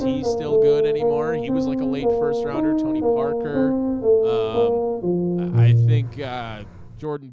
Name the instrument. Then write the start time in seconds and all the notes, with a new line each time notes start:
tuba
0.00 C4
0.22 A#3
0.48 A3
0.99 A#3
1.47 C4
2.01 A#3
2.53 D#4
3.01 A#3
3.53 C4
4.01 A3
4.53 A#3
5.02 F3
5.52 A#2